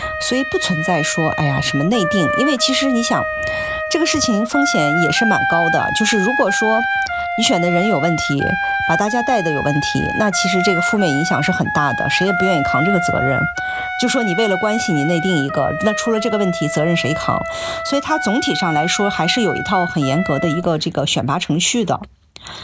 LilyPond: \new Staff \with { instrumentName = "trumpet" } { \time 4/4 \tempo 4 = 93 dis''2. d''4 | dis''2. f''4 | g''4 gis''4 g''4 f''4~ | f''4 g''4 gis''2 |
f''4 fis''4 gis''4 f''4~ | f''4 fis''2. | dis''4 e''2. | fis''2. e''4 | }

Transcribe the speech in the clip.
所以不存在说哎呀什么内定，因为其实你想，这个事情风险也是蛮高的，就是如果。说你选的人有问题，把大家带的有问题，那其实这个负面影响是很大的，谁也不愿意扛这个责任。就说你为了关系，你内定一个，那出了这个问题，责任谁扛？所以它总体上来说还是有一套很严格的一个这个选拔程序的。